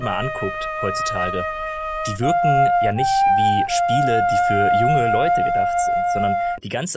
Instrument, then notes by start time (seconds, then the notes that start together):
flute
0.00 D#5
2.20 F5
2.94 G5
3.67 F5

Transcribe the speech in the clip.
mal anguckt heutzutage die wirken ja nicht wie Spiele, die für junge Leute gedacht sind, sondern die ganz